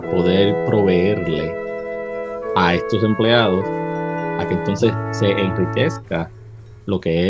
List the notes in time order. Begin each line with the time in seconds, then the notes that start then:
0.00 E3 B3 G#4 E5
1.22 G#3 E4 B4
2.41 A3 C#5
3.00 A4
3.60 E3 D4 B4
4.18 G#4
4.78 A2 C#4 E4 A4